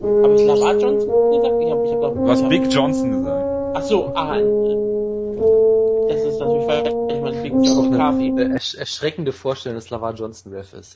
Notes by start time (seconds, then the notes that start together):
0.01 G#3
1.08 A#3
2.15 C4
3.22 C#4
4.29 G#3
5.38 A3
6.42 A#3
7.52 C4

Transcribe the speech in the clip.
Habe ich Lavar Johnson gesagt? Ich habe, ich habe Du hast ich hab, Big Johnson gesagt. Ach so, ah, äh, das ist natürlich falsch. Ich meine Big ist John McCarthy. eine äh, ersch erschreckende Vorstellung, dass Lavar Johnson Ref ist.